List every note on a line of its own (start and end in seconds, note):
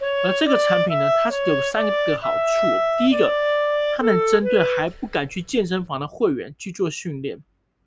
0.00 0.44 C#5
0.44 0.88 D5
0.88 1.29 E5
1.29 1.74 C#5
1.75 2.19 D5
2.22 3.10 E5
3.10 3.99 D5
3.99 4.42 A4
4.42 4.86 B4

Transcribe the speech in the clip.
而这个产品呢，它是有三个好处：第一个，它能针对还不敢去健身房的会员去做训练；